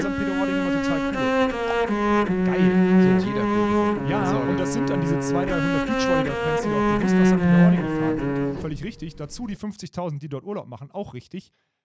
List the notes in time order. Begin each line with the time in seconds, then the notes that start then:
0.00 C#4
1.14 C4
1.50 A#3
1.88 G#3
2.28 F#3
3.23 G#3
3.96 C#3
5.50 C#4
5.87 C4
6.27 A#3
6.62 G#3
7.02 F#3
7.38 F3
7.80 D#3
8.17 C#3